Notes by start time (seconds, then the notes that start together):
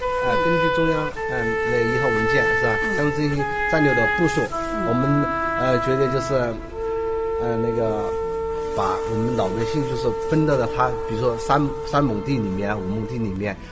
0.00 B4
1.15 A4
3.37 G#4
4.50 E4
6.70 A4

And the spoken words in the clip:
呃根据中央嗯那一号文件是吧？乡村振兴战略的部署，我们呃觉得就是呃那个。把我们老百姓就是分到了他，比如说三三亩地里面、五亩地里面，